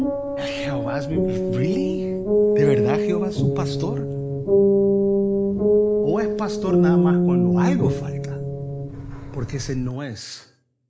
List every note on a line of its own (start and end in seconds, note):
0.00 1.11 C#4
1.14 2.25 F#3
2.25 3.36 G#3
3.37 4.46 C#3
4.46 5.57 G3
5.58 6.67 G#3
6.67 7.78 F3
7.80 8.91 C#3